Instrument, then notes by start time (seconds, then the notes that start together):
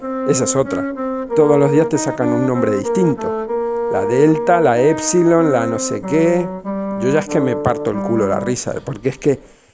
bassoon
0.00 C4
0.63 C#4
0.94 C4
1.28 A#3
1.91 D#4
2.18 D4
2.53 C4
2.82 A#3
3.16 A3
3.47 A#3
4.75 D#4
5.36 C4
6.01 F#3
6.63 G3
7.25 D3
7.92 G3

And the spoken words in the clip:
esa es otra. Todos los días te sacan un nombre distinto. La Delta, la Epsilon, la no sé qué. Yo ya es que me parto el culo la risa, porque es que